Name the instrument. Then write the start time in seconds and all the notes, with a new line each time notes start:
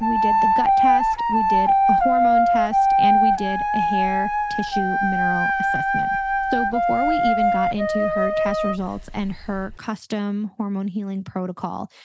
flute
0.00 A5
0.65 G5
0.98 A5
1.17 A#5
1.33 A5
1.66 G5
2.00 F5
2.70 G5
3.36 G#5
4.70 G5
6.72 F5
7.76 D#5